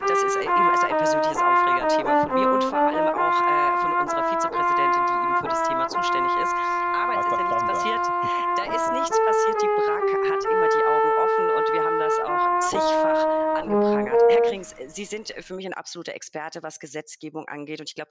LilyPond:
\new Staff \with { instrumentName = "trombone" } { \time 4/4 \tempo 4 = 132 g'4 f'4 dis'4 f'4 | dis'8 d'8 c'4 d'8 dis'8 f'4~ | f'4 e'4 f'2 | e'4 f'2.~ |
f'2. e'4 | a'4 gis'4 g'4 a'4~ | a'2. f'4 | dis'2 gis4 ais4 | }